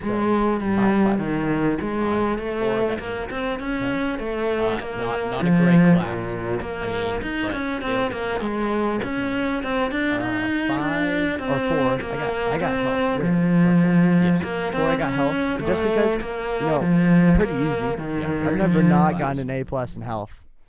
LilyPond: \new Staff \with { instrumentName = "cello" } { \time 4/4 \tempo 4 = 100 gis4 g4 dis4 gis4 | a4 ais8 c'8 cis'4 a4 | ais4 f4 ais,4 ais4 | dis'8 cis'8 c'8 ais8 gis4 cis'4 |
c'8 d'8 dis'4 d'4 c'4 | ais4 c'4 f2 | ais8 c'8 cis'4 a4 ais4 | f4 ais4 dis4 f4 | }